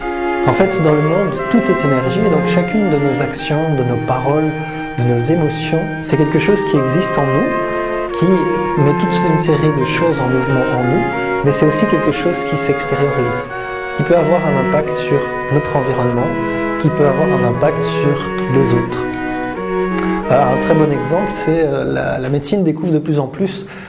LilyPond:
<<
  \new Staff \with { instrumentName = "trumpet" } { \time 4/4 \tempo 4 = 89 f''2 e''4 f''4~ | f''4 g''2.~ | g''4 ais''4 dis''2 | cis''4 c''4 cis''8 c''8 ais'4 |
f''4 dis''4 f''2 | fis''4 e''4 dis''2 | e''4 dis''4 cis''2 | b'4 cis''4 dis''4 b'4 | }
  \new Staff \with { instrumentName = "flute" } { \time 4/4 gis'4 cis''4 c''2 | ais'1~ | ais'2 c''2 | ais'4 a'4 ais'2 |
gis'8 ais'8 c''4 cis''2~ | cis''4 ais'4 b'2~ | b'2. ais'4 | fis'4 ais'8 gis'8 ais'4 gis'4 | }
  \new Staff \with { instrumentName = "viola" } { \time 4/4 f'4 g'2 gis'4 | d'4 dis'2.~ | dis'4 g'2 f'4~ | f'2~ f'8 dis'8 cis'8 dis'8 |
f'8 fis'8 gis'2. | fis'1 | e'4 fis'4 gis'4 fis'8 e'8 | dis'4 fis'8 e'8 dis'2 | }
  \new Staff \with { instrumentName = "cello" } { \time 4/4 cis'4 ais4 c'4 f4 | ais4 dis2. | dis'2 c'4 a4 | ais4 f4 ais,4 ais8 c'8 |
cis'4 gis4 cis'4 b4 | ais4 fis4 b4 ais4 | gis4 fis4 e4 fis4 | b,4 fis4 g4 gis4 | }
>>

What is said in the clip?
Qu'en fait dans le monde tout est énergie et donc chacune de nos actions, de nos paroles, de nos émotions, c'est quelque chose qui existe en nous, qui met toute une série de choses en mouvement en nous, mais c'est aussi quelque chose qui s'extériorise, qui peut avoir un impact sur notre environnement, qui peut avoir un impact sur les autres. Euh, un très bon exemple, c'est euh, la, médecine découvre de plus en plus